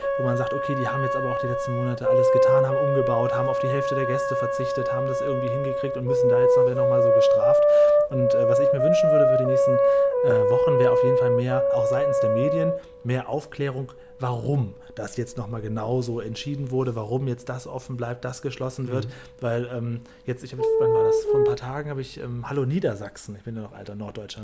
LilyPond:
\new Staff \with { instrumentName = "horn" } { \time 4/4 \tempo 4 = 89 cis''2. c''4 | cis''1~ | cis''4 b'4 cis''4 d''4 | cis''4 dis''4 cis''4 b'4~ |
b'4 cis''2 b'4~ | b'1~ | b'1~ | b'2~ b'8 a'4 gis'8 | }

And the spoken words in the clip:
wo man sagt, okay, die haben jetzt aber auch die letzten Monate alles getan, haben umgebaut, haben auf die Hälfte der Gäste verzichtet, haben das irgendwie hingekriegt und müssen da jetzt noch, werden noch mal so gestraft. Und äh, was ich mir wünschen würde für die nächsten äh, Wochen, wäre auf jeden Fall mehr, auch seitens der Medien, mehr Aufklärung, warum das jetzt nochmal genauso entschieden wurde, warum jetzt das offen bleibt, das geschlossen wird. Weil ähm, jetzt, ich habe, wann war das? Vor ein paar Tagen habe ich ähm, Hallo Niedersachsen, ich bin ja noch alter Norddeutscher,